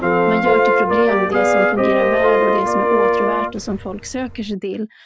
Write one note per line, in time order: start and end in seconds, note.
0.00 0.44 F3
0.00 0.44 C4
0.00 0.43 A4
0.00 0.89 F5
0.43 0.88 A3
0.43 1.07 F4
0.43 0.86 C5
0.86 1.31 A#3
0.86 1.30 A#4
0.86 1.32 D5
1.07 1.29 G4
1.31 1.75 B3
1.31 1.75 G#4
1.31 1.76 D5
1.31 1.76 F5
1.76 1.99 C4
1.76 2.20 G4
1.76 2.62 C5
1.76 2.64 D#5
1.99 2.20 A#3
2.20 2.64 A3
2.20 3.54 F4
2.62 3.51 A#3
2.62 3.50 A#4
2.62 3.53 D5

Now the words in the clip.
man gör till problem det som fungerar väl och det som är åtråvärt och som folk söker sig till.